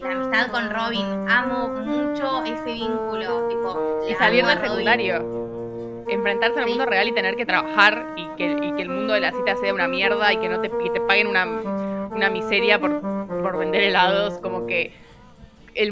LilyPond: \new Staff \with { instrumentName = "bassoon" } { \time 4/4 \tempo 4 = 129 c'4 gis4 g4 c'4 | d'4 dis'4 a4 ais4 | dis4 f4 ais,2~ | ais,4 ais2. |
dis'2 d'4 c'4 | b4 c'8 ais8 a4 ais4~ | ais8 a8 g4 a4 ais8 d'8 | g8 f8 dis4 f4 ais,4 | }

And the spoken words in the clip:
la amistad con Robin. Amo mucho ese vínculo. Tipo, y salir del secundario. Enfrentarse al mundo real y tener que trabajar y que, que el mundo de la cita sea una mierda y que no te, te paguen una, una miseria por, por vender helados. Como que el